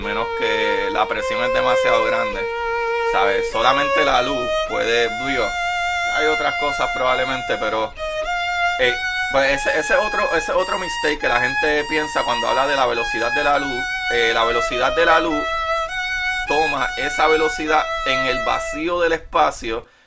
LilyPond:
\new Staff \with { instrumentName = "violin" } { \time 4/4 \tempo 4 = 102 ais'2 c''2 | ais'2 cis''4 dis''4 | f''1~ | f''4. dis''8 f''4 fis''4 |
gis''2 ais''4 gis''4 | ais''2 gis''4 fis''4~ | fis''8 e''8 dis''4 e''4 fis''4 | gis''8 fis''4. e''2 | }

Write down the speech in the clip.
menos que la presión es demasiado grande. ¿Sabes? Solamente la luz puede, digo, hay otras cosas probablemente, pero eh, pues ese, ese otro, ese otro mistake que la gente piensa cuando habla de la velocidad de la luz. Eh, la velocidad de la luz toma esa velocidad en el vacío del espacio,